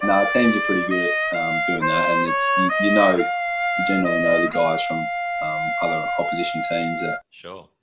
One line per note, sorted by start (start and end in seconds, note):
0.00 0.89 D5
0.89 1.33 D#5
1.33 1.79 F5
1.81 2.26 C5
2.26 2.69 C#5
2.69 3.14 D#5
3.17 4.04 F5
4.04 4.49 D#5
4.52 7.21 F5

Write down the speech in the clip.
no, teams are pretty good at um, doing that, and it's you, you know, you generally know the guys from um, other opposition teams sure.